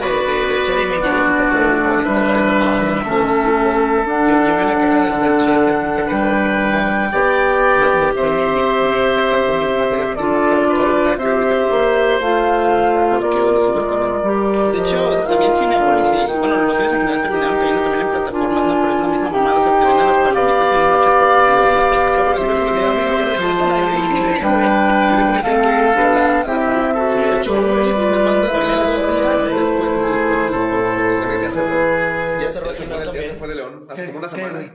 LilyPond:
<<
  \new Staff \with { instrumentName = "flute" } { \time 4/4 \tempo 4 = 59 d''2 e''2 | fis''2 g''2 | e''2 d''4 e''4 | f''4 d''4. dis''8 f''4 |
g''2 gis''4 g''4 | f''2 e''4 a''4 | g''4 f''4 e''4 d''4 | e''8 d''8 c''2 b'4 | }
  \new Staff \with { instrumentName = "oboe" } { \time 4/4 b'4 fis'4 b'4 a'4~ | a'2 b'4 d''4 | c''2 a'8 b'8 c''4~ | c''4 ais'2.~ |
ais'2.~ ais'8 c''8 | d''2 c''2 | b'4 a'4 g'8 a'8 b'4~ | b'4. gis'8 a'4 gis'4 | }
  \new Staff \with { instrumentName = "clarinet" } { \time 4/4 fis'4 d'2 cis'4 | d'2. g'4~ | g'2 f'4 g'4 | f'2 g'4 f'4 |
dis'4 g'4 f'4 g'4~ | g'2. f'8 e'8 | d'4 c'8 d'8 e'8 fis'8 g'8 f'8 | e'1 | }
  \new Staff \with { instrumentName = "bassoon" } { \time 4/4 b4. a8 g4 a4 | d'4 d4 g4 b4 | c'2 d'4 c'8 ais8 | a4 ais8 gis8 g8 f8 dis8 d8 |
dis4 dis'4 d'4 dis'4 | b2 c'4 f4 | g4 a8 b8 c'4 g4 | gis4 a4 a,4 e4 | }
>>